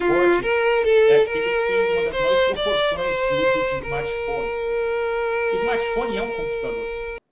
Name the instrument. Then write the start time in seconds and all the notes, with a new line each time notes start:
violin
0.00 F4
0.42 A#4
0.84 A4
1.26 A#4
2.12 C5
2.55 D5
2.96 C5
3.82 A#4